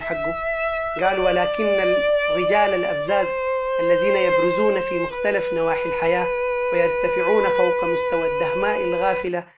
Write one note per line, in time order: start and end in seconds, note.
0.00 1.01 E5
1.01 3.08 D5
3.08 5.11 C5
5.11 9.24 B4